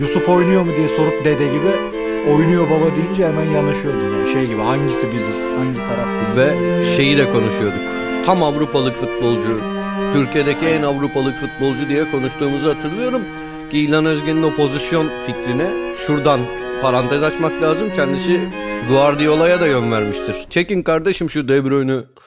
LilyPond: <<
  \new Staff \with { instrumentName = "violin" } { \time 4/4 \tempo 4 = 94 a'8 b'8 c''4 d''4 c''4~ | c''4 b'4 g'4 c''4~ | c''4 e''4 c''4 d''8 dis''8 | f''4 d''2 dis''4 |
f''4 g''2.~ | g''4. ais''4. gis''4~ | gis''4 fis''8 gis''2~ gis''8 | ais''4 gis''4 fis''4 f''8 dis''8 | }
  \new Staff \with { instrumentName = "violin" } { \time 4/4 f'8 g'8 a'4 b'4 a'4~ | a'4 g'4 e'4 g'4 | f'4 ais'4 a'4 g'4 | f'2 ais'2~ |
ais'1~ | ais'2 dis''2 | cis''2 dis''4 cis''4~ | cis''4 c''8 cis''8 dis''8 c''8 gis'4 | }
  \new Staff \with { instrumentName = "viola" } { \time 4/4 d'4 e'4 f'4 e'4 | d'2 c'4 e'4 | c'4 g'4 f'4 ais4 | c'4 ais4 f'4 g'4 |
d'4 dis'2.~ | dis'2 fis'2 | f'4 fis'2 f'4 | fis'8 f'8 dis'4 gis'4. fis'8 | }
  \new Staff \with { instrumentName = "cello" } { \time 4/4 d'4 a4 gis4 a8 g8 | fis4 g4 c'4 ais4 | a4 g4 f4 g4 | a4 ais4. gis8 g4 |
ais4 dis2.~ | dis2 dis'4 b4~ | b4 ais4 b4 cis'4 | fis4 gis8 ais8 c'8 gis8 cis'4 | }
>>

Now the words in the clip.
Yusuf oynuyor mu diye sorup dede gibi oynuyor baba deyince hemen yanaşıyordum yani. Şey gibi hangisi biziz, hangi taraf biziz Ve sorusuna. şeyi de konuşuyorduk. Tam Avrupalık futbolcu, Türkiye'deki en Avrupalık futbolcu diye konuştuğumuzu hatırlıyorum. Ki İlhan Özgen'in o pozisyon fikrine şuradan parantez açmak lazım. Kendisi Guardiola'ya da yön vermiştir. Çekin kardeşim şu De Bruyne'ü